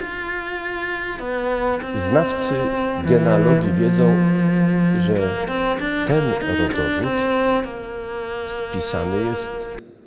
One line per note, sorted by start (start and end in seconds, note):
0.00 1.19 F4
1.19 1.80 B3
1.82 3.04 C4
3.04 3.63 E3
3.63 5.16 F3
5.17 5.47 A#3
5.47 5.78 C4
5.79 6.10 D4
6.10 6.40 A#3
6.40 6.71 D#4
6.73 7.03 D4
7.03 7.64 C4
7.64 9.78 A#3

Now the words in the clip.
Znawcy genealogii wiedzą, że ten rodowód spisany jest